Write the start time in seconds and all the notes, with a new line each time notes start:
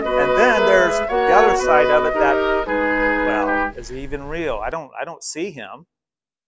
0.00 B3 F#4 B4 D#5
0.53 A#3 G#4 E5
0.79 G#3
1.07 A#3 F#4 C#5 F#5
1.58 B3 B4 D#5
2.13 D#4 G4 A#4
2.64 G#3 D#4 G#4 B4
3.46 G4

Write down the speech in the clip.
And then there's the other side of it that well, is he even real? I don't I don't see him.